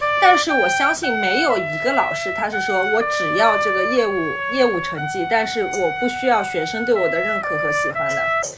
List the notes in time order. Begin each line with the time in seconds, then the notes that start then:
0.00 D5
0.47 G5
1.02 F#5
1.49 E5
2.51 F#5
3.00 D5
3.96 C#5
4.96 F#5
6.94 E5
7.42 D5
7.94 E5